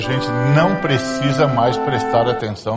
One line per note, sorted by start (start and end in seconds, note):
0.00 0.81 B3
0.00 0.78 D4
0.00 1.61 G4
0.00 0.80 D5
0.78 2.38 C4
0.78 1.60 C4
0.78 1.60 E5
1.60 2.40 A3
1.60 2.41 A4
1.60 2.41 F#5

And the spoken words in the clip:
gente não precisa mais prestar atenção